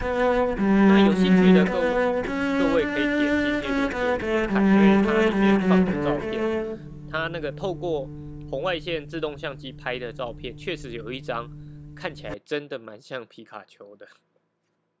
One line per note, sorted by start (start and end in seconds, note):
0.01 0.57 B3
0.58 1.10 G3
1.10 1.66 F#3
1.67 2.23 B3
2.26 2.79 C#4
2.79 3.63 D4
3.63 3.91 C#4
3.92 4.20 B3
4.21 4.49 A3
4.49 5.04 G3
5.04 5.32 A3
5.32 5.59 G3
5.59 5.88 F#3
5.91 6.19 D3
6.20 6.74 A3
6.74 12.34 D3